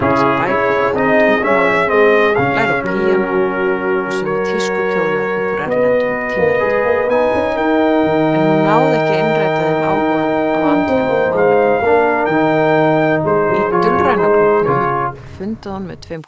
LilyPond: <<
  \new Staff \with { instrumentName = "trumpet" } { \time 4/4 \tempo 4 = 127 gis'4 cis''4 dis''4 e''4 | dis''4 f''4 ais'2~ | ais'4 cis''2. | dis''2. gis''4 |
g''1~ | g''1 | f''2 g''2 | c''4 cis''4 c''4 cis''4 | }
  \new Staff \with { instrumentName = "horn" } { \time 4/4 e'4 gis'2.~ | gis'2 fis'2~ | fis'4 ais'2. | b'1 |
ais'1~ | ais'2. c''4~ | c''4 ais'2. | gis'1 | }
  \new Staff \with { instrumentName = "trombone" } { \time 4/4 cis'4 e'4 dis'4 cis'4 | c'4 cis'2.~ | cis'4 fis'2.~ | fis'2 gis'4 dis'4~ |
dis'1~ | dis'1~ | dis'4 d'4 dis'2~ | dis'4 f'4 dis'4 f'4 | }
  \new Staff \with { instrumentName = "tuba" } { \time 4/4 cis4 cis'4 c'4 cis'4 | gis4 cis4 fis2~ | fis1 | b4. ais8 gis8 ais8 b8 cis'8 |
dis'4 dis2.~ | dis4 dis'4. d'8 c'8 ais8 | gis4 ais4 dis2 | gis8 fis8 f8 fis8 gis4 cis4 | }
>>